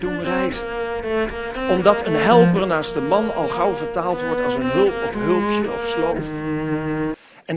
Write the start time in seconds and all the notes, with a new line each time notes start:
0.02 D4
0.24 C4
0.53 A#3
1.03 A3
1.29 A#3
1.54 C4
1.80 A#3
2.04 A3
2.30 F3
2.59 A#3
4.10 B3
4.61 C4
4.87 A#3
5.13 G#3
5.64 A#3
6.17 D#3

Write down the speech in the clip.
doen reizen. Omdat een helper naast de man al gauw vertaald wordt als een hulp of hulpje of sloof. En